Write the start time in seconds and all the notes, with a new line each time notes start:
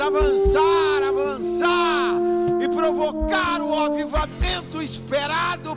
0.00 G4
1.38 F4
3.09 D#4
3.45 D4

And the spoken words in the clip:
avançar, avançar e provocar o avivamento esperado